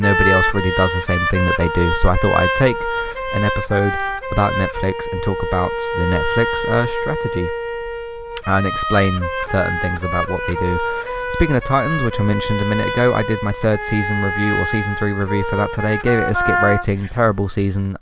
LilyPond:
\new Staff \with { instrumentName = "oboe" } { \time 4/4 \tempo 4 = 114 a'4 ais'4 d''8 c''8 ais'4 | c''4 ais'4 c''4 g'4 | c''4 ais'2.~ | ais'1 |
dis''4. c''8 gis'4 cis''8 b'8 | ais'4 b'4 cis''4 b'4~ | b'2 gis'2~ | gis'4 ais'4 gis'8 fis'8 f'4 | }